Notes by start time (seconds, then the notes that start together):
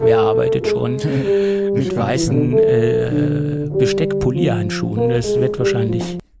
0.00 A3
0.63 G#3
1.23 G3
1.84 F#3
2.13 E3
2.31 D3
2.51 A3
3.08 D3
3.73 G3
4.34 F3
4.97 A#3
5.22 G#3
5.59 G3
5.88 F3